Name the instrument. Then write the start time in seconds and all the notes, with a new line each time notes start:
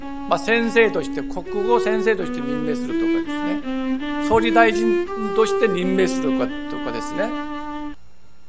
viola
0.00 C#4
1.46 F#4
2.19 B3
2.89 E4
3.25 D4
3.63 C4
3.99 D4
4.35 E4
4.70 F4
5.06 G4
5.79 C4
6.48 D4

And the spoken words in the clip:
まあ、先生として国語先生として任命するとかですね。総理大臣として任命するとかですね。